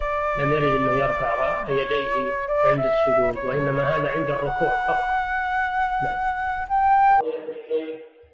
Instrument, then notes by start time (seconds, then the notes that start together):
flute
0.00 D5
1.67 C#5
2.47 D5
2.77 E5
3.34 C#5
4.44 F#5
6.68 G5